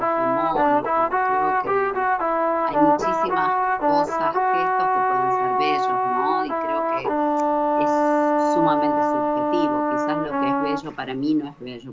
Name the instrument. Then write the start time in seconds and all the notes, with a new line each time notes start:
trombone
0.00 E4
0.56 D4
0.85 E4
1.11 F#4
1.67 G4
1.94 F#4
2.20 E4
2.72 D4
3.01 E4
3.29 F#4
3.80 D4
4.07 E4
4.33 F#4
6.48 E4
7.08 D4
10.29 C#4